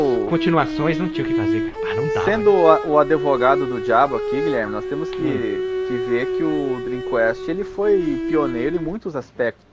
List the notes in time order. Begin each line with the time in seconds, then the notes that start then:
0.00 F#4
0.30 E4
0.57 D#4
1.13 E4
1.75 A4
2.31 G#4
2.87 F#4
4.05 G#4
4.62 F#4
7.83 E4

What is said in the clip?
as continuações, não tinha o que fazer, cara. Ah, não dá. sendo a- o advogado do diabo aqui, Guilherme, nós temos que, Hum. Que ver que o Dreamcast ele foi pioneiro em muitos aspectos.